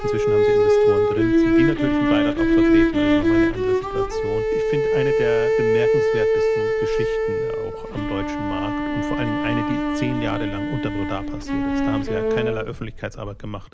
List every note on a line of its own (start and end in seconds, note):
0.00 1.17 G#4
1.17 1.76 E4
1.76 2.35 D4
2.36 2.93 E4
2.93 3.22 D4
3.22 3.52 E4
3.54 3.82 F#4
3.82 4.10 G4
4.10 7.93 A4
7.94 11.46 D4
11.46 12.04 C#4
12.06 12.65 A3